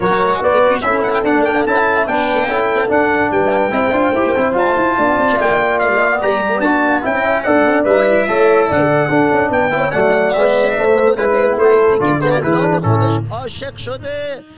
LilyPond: <<
  \new Staff \with { instrumentName = "trumpet" } { \time 4/4 \tempo 4 = 145 cis''4 d''4 e''8 fis''16 g''16 fis''8 g''8 | a''4 g''2 fis''4 | g''2. a''4~ | a''4 g''4 f''4 ais''4 |
a''4 g''4 fis''4 e''4~ | e''4 fis''2 g''4 | fis''4 e''2 b'4 | c''4 d''8 c''16 d''16 b'4 a'4 | }
  \new Staff \with { instrumentName = "horn" } { \time 4/4 ais'4 b'4 a'2~ | a'4 b'4 a'2 | b'4 c''2. | d''1~ |
d''4 e''4 d''2 | cis''4 d''4 a'4 b'8 cis''8 | d''2 c''4 b'4 | a'4. gis'16 fis'16 gis'4 e'4 | }
  \new Staff \with { instrumentName = "trombone" } { \time 4/4 fis'2 e'4 d'4 | e'4 d'4 e'4 d'4~ | d'4 e'8 f'8 g'8 e'8 f'4~ | f'2. g'4 |
fis'4 e'4 a'4 b'4 | a'2 d'4. e'8 | a4 b4 a4 e'4~ | e'4 f'8 b8 e'8 d'8 cis'4 | }
  \new Staff \with { instrumentName = "tuba" } { \time 4/4 fis4 b4 cis'4 d'4 | cis'4 b4 cis'4 d'4 | g4 c'8 d'8 e'8 c'8 f'8 e'8 | d'8 c'8 ais2 g4 |
d'4 cis'4 d'4 g4 | a4 d4 d'8 cis'8 b4 | fis4 gis4 a4 gis4 | a4 d4 e4 a,4 | }
>>